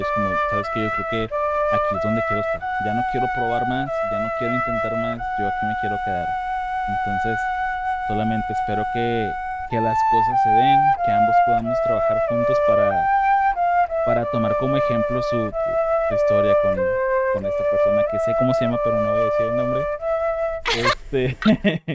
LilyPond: \new Staff \with { instrumentName = "flute" } { \time 4/4 \tempo 4 = 93 d''4 e''4 d''4 e''4 | fis''2 e''2 | fis''1~ | fis''2. a''4 |
g''4 f''4 e''4 d''4 | g''4 f''8 e''8 d''2 | e''4 d''4 c''4 d''4 | e''4 d''2 e''4 | }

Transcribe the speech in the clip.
Es como, sabes que yo creo que aquí es donde quiero estar. Ya no quiero probar más, ya no quiero intentar más, yo aquí me quiero quedar. Entonces, solamente espero que, que las cosas se den, que ambos podamos trabajar juntos para, para tomar como ejemplo su, su historia con, con esta persona que sé cómo se llama, pero no voy a decir el nombre. Este.